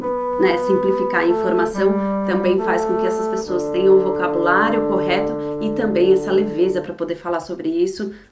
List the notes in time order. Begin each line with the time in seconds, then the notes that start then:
0.00 B3
1.27 A3
1.73 G3
2.57 A3
3.46 D3